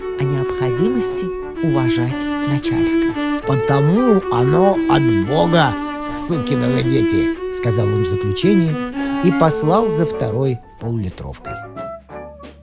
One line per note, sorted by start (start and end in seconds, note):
0.00 1.55 F#4
1.55 2.08 E4
2.10 2.62 D4
2.63 3.14 E4
3.14 3.40 D4
3.42 3.95 A4
3.95 4.21 G4
4.22 4.73 F#4
4.73 5.25 E4
5.25 6.30 D4
6.33 6.83 B3
6.83 7.35 E4
7.36 8.41 F#4
8.41 8.68 E4
8.70 8.92 B3
8.92 9.45 C#4
9.45 10.50 A3